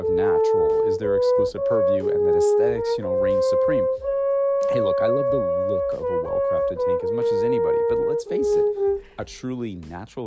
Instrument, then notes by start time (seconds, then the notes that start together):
horn
0.00 A4
1.01 B4
1.54 C#5
2.00 G#4
2.75 A#4
3.00 C5
4.00 C#5
6.00 B4
6.24 C#5
6.75 B4
7.00 A#4
8.26 G#4
8.75 G4